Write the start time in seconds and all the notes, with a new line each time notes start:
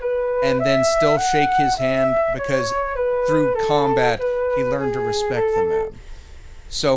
0.00 B4
0.59 E5
1.17 F#5
1.77 E5
2.37 C#5
2.95 B4
3.55 A4
4.18 B4
4.78 G#4
5.34 A4